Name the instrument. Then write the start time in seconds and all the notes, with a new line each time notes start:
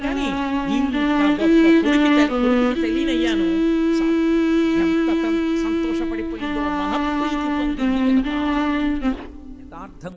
viola
0.00 C#4
0.93 D4
1.40 E4
1.84 D4
2.28 B3
2.75 E4
6.40 D4
7.78 C4
8.24 D4
9.01 C4